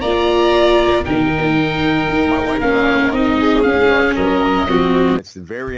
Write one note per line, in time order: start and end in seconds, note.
0.00 1.05 A#3
0.00 1.04 F4
0.00 1.04 D5
0.00 1.03 A#5
1.04 2.08 D#3
1.04 2.59 D#4
1.04 3.37 A#4
1.04 2.60 G5
2.08 2.60 D#4
2.60 3.12 A#3
2.60 3.13 C#4
2.60 3.12 F5
3.12 3.64 C4
3.12 3.63 D#4
3.12 3.62 D#5
3.40 4.15 G#4
3.62 4.66 C#4
3.62 4.15 C#4
3.62 4.14 F5
4.15 4.67 F#3
4.15 4.67 A#4
4.15 5.19 D#5
4.67 5.19 F3
4.67 5.18 C4
4.67 5.19 F#4